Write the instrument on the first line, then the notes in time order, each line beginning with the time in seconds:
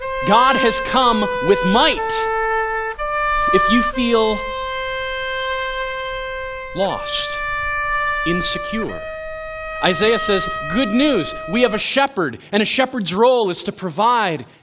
oboe
0.00 C5
1.00 B4
1.96 A4
2.97 D5
3.93 C5
6.88 D5
8.88 D#5